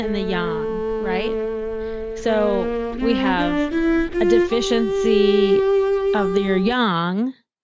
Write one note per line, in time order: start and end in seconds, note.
0.00 2.25 A3
2.25 2.98 A#3
2.98 3.36 C4
3.37 3.71 D4
3.71 4.08 E4
4.13 4.49 F4
4.49 6.73 G4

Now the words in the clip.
and the yang, right? So we have a deficiency of your yang,